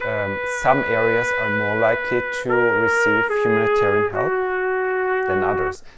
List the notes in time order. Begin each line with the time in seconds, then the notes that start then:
0.00 B4
2.48 A#4
3.29 G#4
4.13 F#4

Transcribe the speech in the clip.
um, some areas are more likely to receive humanitarian help than others.